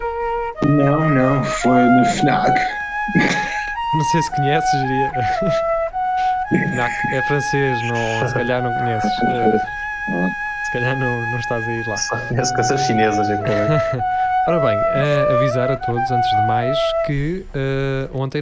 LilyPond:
\new Staff \with { instrumentName = "flute" } { \time 4/4 \tempo 4 = 112 ais'4 dis''2 f''4 | fis''4 gis''2 ais''4 | fis''4 gis''8 fis''8 e''4 fis''4 | gis''1 |
fis''2 gis''2~ | gis''2. fis''4~ | fis''4 e''4 fis''4 e''4 | d''4 e''8 fis''16 g''16 fis''4 e''4 | }